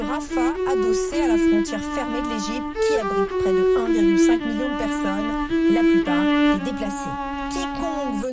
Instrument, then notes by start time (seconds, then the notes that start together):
viola
0.00 D4
0.30 E4
0.55 F#4
1.13 E4
1.66 D4
2.75 A4
3.01 G4
3.30 F#4
3.86 E4
4.39 D4
5.49 E4
6.06 D4
6.58 C#4